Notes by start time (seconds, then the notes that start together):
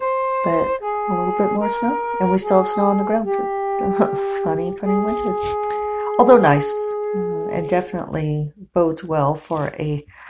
0.00 C5
0.80 G#4
1.59 A#4
2.40 G#4
3.21 G4
4.80 G#4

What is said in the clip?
but a little bit more snow, and we still have snow on the ground. It's a funny, funny winter, although nice, uh, and definitely bodes well for a